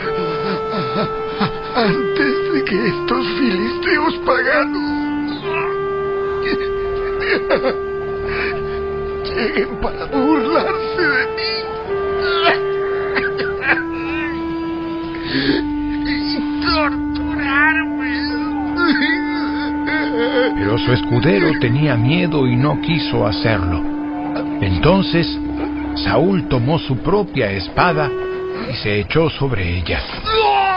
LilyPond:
\new Staff \with { instrumentName = "clarinet" } { \time 4/4 \tempo 4 = 67 a'2 g'4 f'4~ | f'4 d'4 g'2~ | g'2.~ g'16 a'8.~ | a'4~ a'16 g'2 e'8.~ |
e'4~ e'16 d'2~ d'8.~ | d'1~ | d'1~ | d'2. fis'4 | }